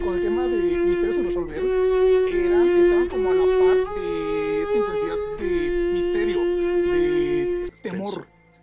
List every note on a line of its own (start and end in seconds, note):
0.00 1.49 F4
1.56 2.30 F#4
2.30 3.07 F4
3.11 3.85 F#4
3.85 5.39 G#4
5.41 7.69 F4